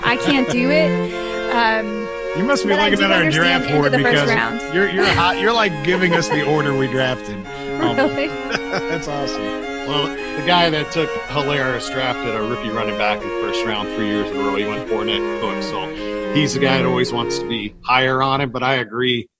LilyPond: <<
  \new Staff \with { instrumentName = "violin" } { \time 4/4 \tempo 4 = 109 cis''4 c''4 f''4 cis''4~ | cis''4 dis''4 f''4 dis''4 | f''4 g''4 gis''2~ | gis''4. f''2 fis''8~ |
fis''8 dis''4 f''8 fis''8 gis''4 fis''8~ | fis''4. f''4 dis''4. | cis''4 dis''4 f''8 dis''8 cis''4~ | cis''4 c''4 cis''4 ais'4 | }
  \new Staff \with { instrumentName = "violin" } { \time 4/4 ais'4 a'4 c''4 ais'4~ | ais'4 gis'2.~ | gis'4 ais'4 c''2~ | c''4. gis'2 ais'8~ |
ais'8 gis'2. cis''8~ | cis''8 dis''4. cis''4 c''4 | ais'4 gis'2 ais'4~ | ais'4 gis'2. | }
  \new Staff \with { instrumentName = "viola" } { \time 4/4 f'1 | fis'4 dis'4 cis'4 gis4 | cis'2 dis'2~ | dis'4. cis'2~ cis'8~ |
cis'8 dis'4 cis'4 dis'4 ais'8~ | ais'8 gis'2.~ gis'8 | f'4 dis'4 cis'8 dis'8 f'4 | dis'2 cis'8 dis'8 f'4 | }
  \new Staff \with { instrumentName = "cello" } { \time 4/4 ais4 f4 a4 ais4~ | ais4 c'4 cis'4 c'4 | cis'4 ais4 gis2~ | gis4. cis4 cis'8 c'8 ais8~ |
ais8 c'4 cis'4 c'4 ais8~ | ais8 c'4 cis'4 gis4. | ais4 c'4 cis'8 c'8 ais8 gis8 | g8 dis8 gis8 g8 f4 cis4 | }
>>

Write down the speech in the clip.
I can't do it. Um, you must be looking at our draft board because round. you're you're hot, you're like giving us the order we drafted. almost. really. That's awesome. Well, the guy that took Hilarious drafted a rookie running back in the first round three years in a row. He went Fournette Cook. So he's the guy that always wants to be higher on him. But I agree.